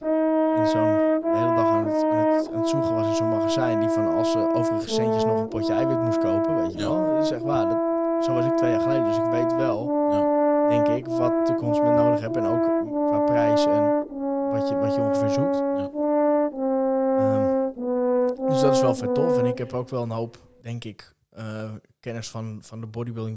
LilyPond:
\new Staff \with { instrumentName = "horn" } { \time 4/4 \tempo 4 = 98 dis'2 e'4 dis'4 | e'1 | a4 e'2 dis'4 | e'1 |
d'2 e'4 d'4 | e'4 d'2 cis'4~ | cis'2 d'4 c'4~ | c'4 b4 c'4 b4 | }